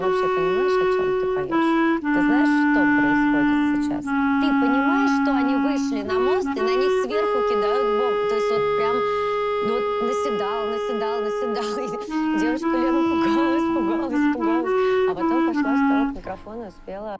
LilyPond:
\new Staff \with { instrumentName = "clarinet" } { \time 4/4 \tempo 4 = 119 fis'2. e'4 | d'1 | cis'1 | fis'8. cis'16 fis'4 gis'2~ |
gis'1~ | gis'1 | dis'4 e'2. | d'8 e'8 fis'4 e'8. d'16 cis'4 | }